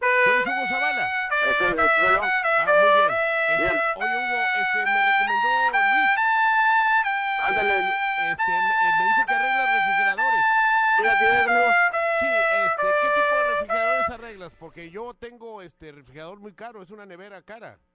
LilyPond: \new Staff \with { instrumentName = "trumpet" } { \time 4/4 \tempo 4 = 136 b'4 fis''2 d''4 | e''4 fis''8 e''8 d''4 e''4~ | e''4 fis''2 g''4 | ais''4 g''4 a''2 |
g''2. a''4~ | a''4 g''2 a''4~ | a''4 g''4 f''4 e''4~ | e''4 d''2 e''4 | }